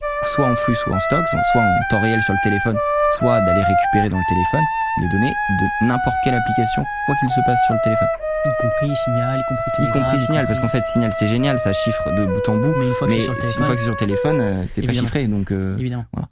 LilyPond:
\new Staff \with { instrumentName = "flute" } { \time 4/4 \tempo 4 = 132 d''2 e''4 f''4 | g''2 d''4 e''4 | f''8 g''8 a''2 gis''4~ | gis''4 fis''2 gis''4 |
fis''4 e''4 dis''4. e''8~ | e''1~ | e''4 dis''2 b'4~ | b'4 cis''2 b'4 | }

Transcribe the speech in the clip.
soit en flux, soit en stock, soit en temps réel sur le téléphone, soit d'aller récupérer dans le téléphone des données de n'importe quelle application, quoi qu'il se passe sur le téléphone. Y compris Signal, y compris Y Telegram. compris Signal, parce qu'en fait Signal c'est génial, ça chiffre de bout en bout. Mais une fois que c'est sur le si- une téléphone, fois que téléphone, euh, c'est pas chiffré. Donc, euh, évidemment.